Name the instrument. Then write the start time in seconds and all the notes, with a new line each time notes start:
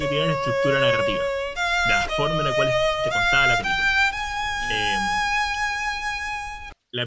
violin
0.00 C#5
1.55 F5
2.08 D#5
3.10 F5
3.63 G5
4.11 G#5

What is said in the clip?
que tiene es la estructura narrativa. De la forma en la cual te contaba la película. Mm. Em, la